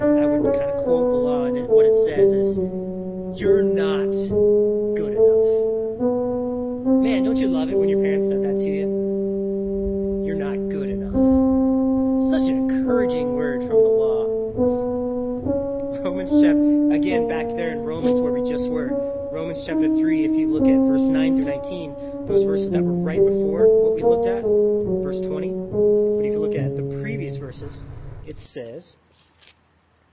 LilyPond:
\new Staff \with { instrumentName = "tuba" } { \time 4/4 \tempo 4 = 70 d'8 cis'8 b4 a8 g8 fis4 | g4 gis4 a4 b4 | c'4 g2.~ | g4 c'2 b4 |
a4 b4 cis'4 d'4 | ais4 b4 cis'4 dis'4 | c'4 cis'4 g8 f8 g8 a8 | ais8 gis8 fis4 gis4 cis4 | }